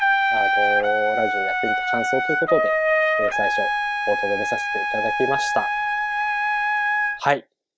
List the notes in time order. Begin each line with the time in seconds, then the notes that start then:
0.00 G5
0.83 F#5
2.47 D#5
3.30 G#5